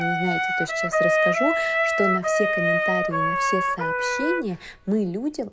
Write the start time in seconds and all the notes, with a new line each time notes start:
0.00 F#5
0.68 E5
0.91 D#5
1.34 E5
2.23 D#5
3.11 C#5
3.79 B4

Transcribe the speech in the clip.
не знаете, то сейчас расскажу, что на все комментарии, на все сообщения мы людям